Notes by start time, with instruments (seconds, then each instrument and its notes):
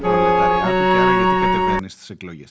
0.00 bassoon F3, clarinet G#4, oboe C#5, flute G#5
0.62 bassoon F#3, clarinet F#4, flute A#5